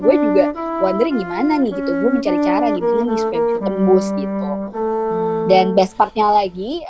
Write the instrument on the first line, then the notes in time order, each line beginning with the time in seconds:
bassoon
0.00 D4
0.54 E4
1.09 F4
1.69 C#4
2.24 D4
2.79 A#3
3.06 A3
3.32 A#3
3.59 G3
4.72 A3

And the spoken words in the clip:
gue juga wondering gimana nih gitu. Gue mencari cara gimana nih supaya bisa tembus gitu. Hmm. Dan best partnya lagi,